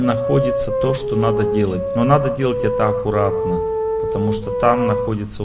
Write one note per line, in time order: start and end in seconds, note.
0.00 0.66 C#5
0.66 0.97 C5
0.97 1.66 G#4
1.69 2.38 C#5
2.39 3.06 B4
3.06 4.42 A4
4.42 5.11 B4